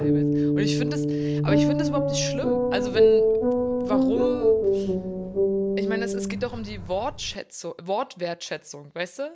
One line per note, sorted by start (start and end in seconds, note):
0.00 1.46 D3
1.47 1.93 D4
1.93 2.42 C#4
2.43 2.92 B3
2.94 3.41 A3
3.41 3.90 B3
3.90 4.14 C4
4.16 4.40 B3
4.40 4.62 A3
4.62 4.86 G3
4.86 5.34 F#3
5.34 6.32 G3